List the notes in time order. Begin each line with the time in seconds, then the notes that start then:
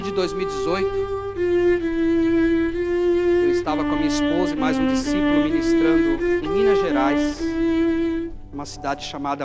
0.00 G4
1.36 F4
1.81 E4
2.73 F4
3.66 D4
4.57 C4
5.05 D4
5.49 E4
6.18 F4
6.45 G4
6.88 D4
7.38 E4